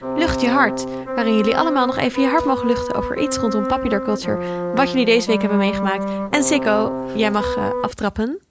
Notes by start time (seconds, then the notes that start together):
0.00 C3
1.05 C4
2.13 B3
3.14 C4
4.22 F3
5.26 G3
6.29 C3
7.36 B3